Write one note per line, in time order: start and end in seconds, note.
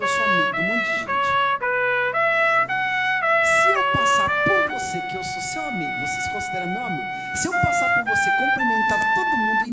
0.00 0.52 C#5
0.52 1.06 E5
1.06 1.60 C#5
1.60 2.13 B4
2.13 2.66 E5
2.68 3.21 F#5
3.22 3.75 E5
3.75 4.27 C#5
4.27 4.68 D5
4.68 7.50 F#5
7.50 8.04 F5
8.05 8.58 G5
8.58 9.66 A5